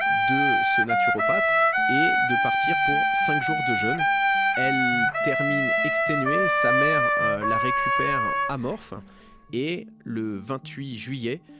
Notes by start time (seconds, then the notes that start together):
0.00 G5
0.88 F5
1.18 E5
1.72 F#5
2.29 G5
3.40 F#5
3.98 G5
4.54 F#5
5.13 E5
6.24 D5
7.41 C#5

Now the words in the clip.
de ce naturopathe et de partir pour 5 jours de jeûne. Elle termine exténuée, sa mère euh, la récupère amorphe et le 28 juillet,